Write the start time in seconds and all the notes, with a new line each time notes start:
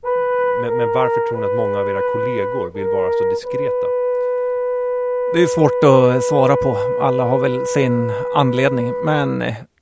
0.03 B4
0.67 A#4
1.34 B4
2.74 A#4
3.43 B4